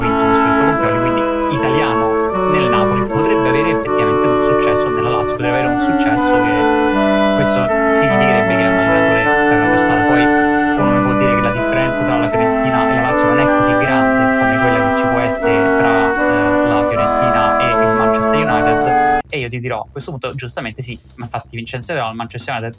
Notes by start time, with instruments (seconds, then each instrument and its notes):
0.00 bassoon A3, clarinet C#4, oboe E4, flute A4
0.76 bassoon G#3, clarinet E4, flute B4
1.52 bassoon A3, oboe A4, flute C#5
2.27 bassoon F#3, clarinet F#4, flute D5
2.71 bassoon G3
3.08 bassoon A3, clarinet E4, flute C#5
3.83 bassoon D3, clarinet F#4, flute D5
5.37 clarinet D4, bassoon D4, flute F#5
5.77 bassoon C#4
6.14 bassoon B3, oboe B4
6.53 bassoon A3
6.91 bassoon G3, flute E5
7.67 bassoon A3, clarinet C#4, oboe A4
8.06 bassoon G3, clarinet B3
8.44 bassoon F#3, clarinet C#4
8.84 bassoon E3
9.21 bassoon D3, clarinet D4, flute F#5
9.61 bassoon E3
9.99 bassoon D3
10.76 bassoon G3, oboe B4, flute D5
11.54 bassoon G#3, clarinet E4, flute E5
11.92 clarinet D4
12.30 bassoon A3, clarinet C4, oboe A4
13.07 bassoon B3, clarinet D4, flute D5
13.46 oboe G4
13.83 bassoon C4, clarinet C4, flute E5
14.60 bassoon B3
15.38 bassoon A#3, clarinet C#4, oboe F#4
16.14 bassoon B3, clarinet D4, flute D5
16.93 bassoon G#3, clarinet B3, oboe E4
17.70 bassoon A3, clarinet A3, flute C#5
18.45 bassoon D3, oboe F#4, flute F#5
18.85 clarinet B3, oboe G#4